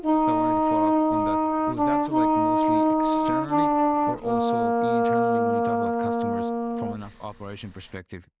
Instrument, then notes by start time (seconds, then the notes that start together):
saxophone
0.00 D#4
1.74 D4
2.07 D#4
3.45 D4
4.18 A#3